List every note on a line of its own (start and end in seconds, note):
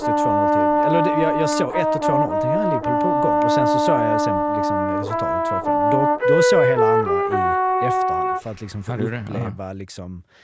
0.00 1.68 D4
1.73 2.00 D#4
2.00 2.28 D4
2.28 2.82 D#4
2.82 5.06 D4
5.09 5.63 E4
5.63 6.19 D4
6.20 6.76 B4
6.76 7.04 A4
7.05 7.31 G4
7.31 8.43 F#4